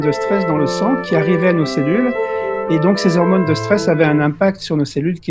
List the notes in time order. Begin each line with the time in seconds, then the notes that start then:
0.00 A3 A4 C5 E5
0.25 G3
0.55 F3 D5
1.05 G3 B4
1.11 G4
1.59 C4 C5 E5
1.90 B3
2.14 A3 A4
2.41 G3
2.67 F#3 D5
2.91 G#3 E4 B4
3.19 A3 C5
3.45 A2 A4
3.72 E3 B4
3.98 G#4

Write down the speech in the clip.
de stress dans le sang qui arrivaient à nos cellules. Et donc, ces hormones de stress avaient un impact sur nos cellules qui